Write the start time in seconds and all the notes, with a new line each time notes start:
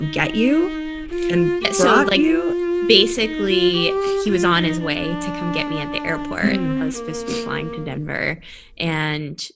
0.00 D#4
1.10 F4
1.61 G4
2.12 F4
3.22 D#4
3.48 F4
3.73 G4
4.27 F4
4.54 D#4
4.79 D4
6.39 C4
6.94 A#3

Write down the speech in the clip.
get you and yeah, brought so like, you. Basically, he was on his way to come get me at the airport. Mm. I was supposed to be flying to Denver, and